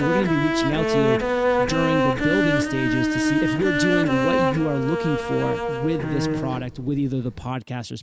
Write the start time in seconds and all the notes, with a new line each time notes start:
0.00 B3
0.26 E4
0.75 A3
1.20 B3
1.69 C4
2.19 D4
2.64 D#4
3.62 D4
4.06 C4
4.55 A#3
6.02 D#3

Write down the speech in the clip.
we're going to be reaching out to you during the building stages to see if we're doing what you are looking for with this product, with either the podcaster's